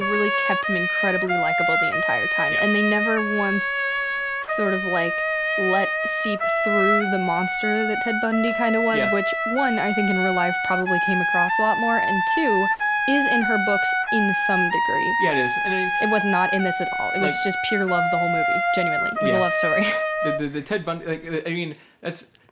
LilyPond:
\new Staff \with { instrumentName = "trumpet" } { \time 4/4 \tempo 4 = 94 cis''4 dis''4 f''4 dis''4~ | dis''4 cis''2 dis''4~ | dis''2 e''4 fis''4~ | fis''4 e''2 fis''4~ |
fis''4 gis''4 a''2 | gis''4 fis''4 gis''4 ais''4 | gis''2 fis''2 | f''2 dis''2 | }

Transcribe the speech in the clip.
really kept him incredibly likable the entire time, Mm. Yeah. and they never once sort of like let seep through the monster that Ted Bundy kind of was, Yeah. which one I think in real life probably came across a lot more, and two is in her books in some degree. Yeah, it is. And I mean, It was not in this at all. It was Like- just pure love the whole movie. Genuinely, it was Yeah. a love story. the, the the Ted Bundy like I mean that's